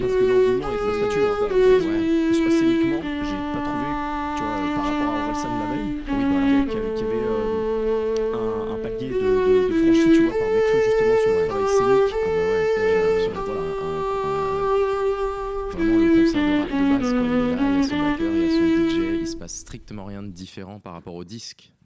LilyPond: \new Staff \with { instrumentName = "viola" } { \time 4/4 \tempo 4 = 99 fis'4 gis'4. fis'8 e'4~ | e'4 d'2.~ | d'2 cis'4 a4~ | a2. fis'4 |
e'4 a'2 g'4 | a'2 g'2~ | g'2 e'4 d'8 cis'8 | b4 cis'8 d'8 e'2 | }